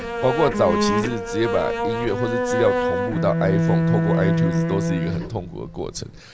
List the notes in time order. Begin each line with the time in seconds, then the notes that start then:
0.00 A#3
0.52 G#3
1.06 A#3
2.08 B3
3.13 E3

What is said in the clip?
包括早期是直接把音乐或是资料同步到 iPhone，透过 iTunes 都是一个很痛苦的过程。